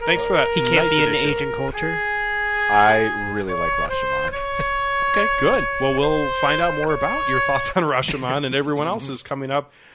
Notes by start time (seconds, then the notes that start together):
0.00 A#4
1.72 G#4
3.48 C#5
3.88 C5
4.31 C#5
6.01 C5
6.88 C#5